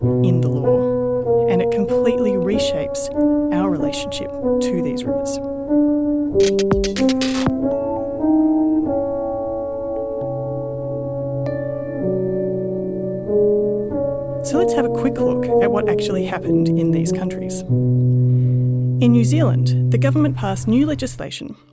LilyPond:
\new Staff \with { instrumentName = "tuba" } { \time 4/4 \tempo 4 = 95 b,4 b4 ais4 b4 | cis'4 d'4 cis'4 b4 | cis'4 d'4 g4 c'4 | cis'4 dis'4 cis'2~ |
cis'2. fis4~ | fis4 gis4 cis'4 ais4 | b8 ais8 gis8 fis8 e4 fis4 | b,1 | }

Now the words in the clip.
in the law, and it completely reshapes our relationship to these rivers. So let's have a quick look at what actually happened in these countries. In New Zealand, the government passed new legislation